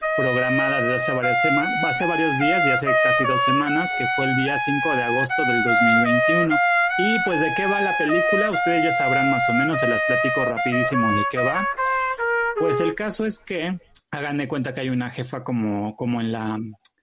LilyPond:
\new Staff \with { instrumentName = "trumpet" } { \time 4/4 \tempo 4 = 148 dis''2. f''4 | fis''4 gis''4 f''4 dis''4 | cis''4 fis''2 gis''4~ | gis''4 fis''4 f''4 dis''4 |
f''4 fis''4 gis''2 | dis''4 f''2. | dis''2 f''8 dis''8 cis''4 | dis''8 cis''8 c''4 ais'4 gis'4 | }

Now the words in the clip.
programada desde hace varias semanas, hace varios días y hace casi dos semanas, que fue el día 5 de agosto del 2021. Y pues de qué va la película, ustedes ya sabrán más o menos, se las platico rapidísimo de qué va. Pues el caso es que hagan de cuenta que hay una jefa como, como en la,